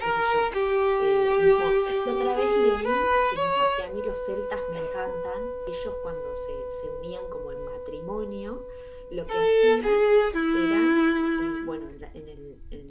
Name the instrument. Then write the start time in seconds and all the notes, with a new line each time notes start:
violin
0.00 A#4
0.53 G4
2.34 G#4
2.84 B4
3.35 C#5
3.86 B4
9.28 A4
9.83 G#4
10.33 E4